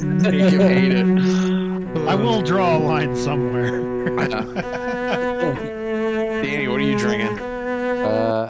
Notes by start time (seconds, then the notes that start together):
0.00 F#3
1.85 B2
4.62 B3
5.58 A3
6.45 G#3
7.39 B3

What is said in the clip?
make him hate it. I will draw a line somewhere. Danny, what are you drinking? Uh,